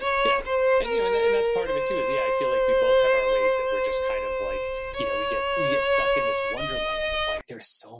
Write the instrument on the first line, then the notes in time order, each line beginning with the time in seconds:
violin
0.00 C#5
0.45 C5
0.83 A#4
1.65 C5
4.93 C#5
6.56 D#5